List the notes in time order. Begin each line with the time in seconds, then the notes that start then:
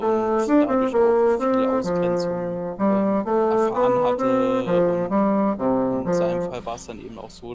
0.00 A3
0.46 D4
0.67 C4
0.92 A#3
1.38 C4
1.83 F3
2.78 G3
3.24 A3
3.73 B3
4.17 C4
4.65 F3
5.09 G3
5.58 C3
6.04 F3